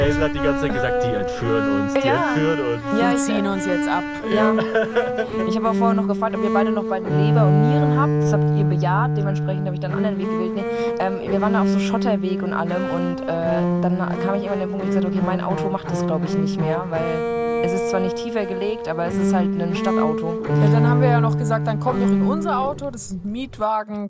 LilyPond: \new Staff \with { instrumentName = "double bass" } { \time 4/4 \tempo 4 = 85 d'8 cis'8 b4 cis'4 d'4 | cis'4 d'4 a4 b8 a8 | g4 a4 d2~ | d2 g8 a8 ais4 |
g2 c'4 f4 | ais8 gis8 g8 f8 dis8 f8 g8 dis8 | ais2. g4 | a4 d2 g4 | }